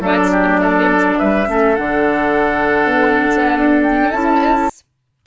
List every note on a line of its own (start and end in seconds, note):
0.00 1.18 F#3
0.00 1.46 D4
0.00 0.30 A4
0.00 1.18 D5
0.31 0.60 G4
0.61 1.18 A4
1.18 1.48 G3
1.18 1.48 B4
1.18 1.75 E5
1.46 1.78 A3
1.46 1.75 C#4
1.46 4.69 A4
1.75 3.55 D3
1.75 4.11 D4
1.75 3.81 F#5
3.57 4.12 D4
3.82 4.11 G5
4.12 4.69 C#4
4.12 4.69 E4
4.12 4.69 A5